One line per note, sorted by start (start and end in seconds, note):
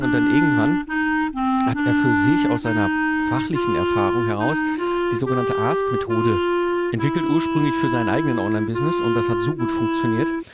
0.00 0.85 D4
0.87 1.30 D#4
1.32 1.73 C4
1.73 2.60 D4
2.62 3.49 D#4
3.52 4.37 F4
4.37 4.77 D#4
4.77 5.20 F4
5.24 6.06 G4
6.06 6.93 F4
6.96 8.70 E4
8.71 9.55 F4
9.55 10.42 E4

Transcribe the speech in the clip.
Und dann irgendwann hat er für sich aus seiner fachlichen Erfahrung heraus die sogenannte Ask-Methode entwickelt, ursprünglich für seinen eigenen Online-Business und das hat so gut funktioniert,